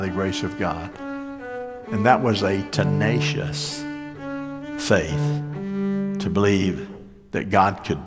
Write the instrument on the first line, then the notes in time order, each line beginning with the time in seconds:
double bass
0.00 D4
0.94 C#4
1.39 B3
1.86 A3
2.33 D4
2.74 D3
3.69 D4
4.16 C#4
4.61 D4
5.08 D3
5.53 G3